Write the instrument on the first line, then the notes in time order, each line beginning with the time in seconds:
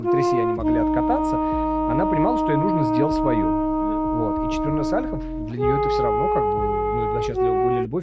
saxophone
0.00 F4
0.57 D#4
5.56 G#4
7.31 F#4